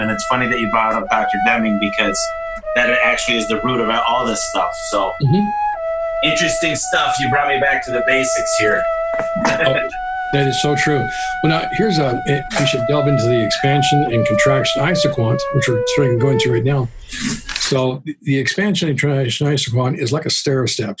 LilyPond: \new Staff \with { instrumentName = "flute" } { \time 4/4 \tempo 4 = 115 e''2 fis''4 e''4~ | e''4 dis''4 e''2~ | e''2 gis''4 e''4~ | e''4 fis''2 e''4~ |
e''2. fis''4~ | fis''1 | e''2 fis''4 d''4 | e''8 d''8 cis''4 b'4 a'4 | }